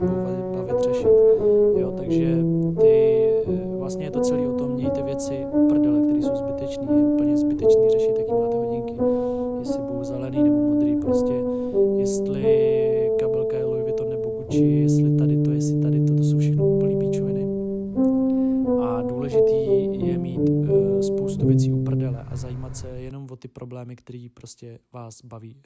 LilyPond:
\new Staff \with { instrumentName = "tuba" } { \time 4/4 \tempo 4 = 87 fis4 b8 a8 gis8 fis8 e4 | a4 fis4 b4 cis'4 | d'4 cis'4 d'4 a4 | ais4 b4 cis'4 d'4 |
b4 g4 a2~ | a4 d2. | g2 c'4 b4 | a8 g8 f8 d8 g4 c4 | }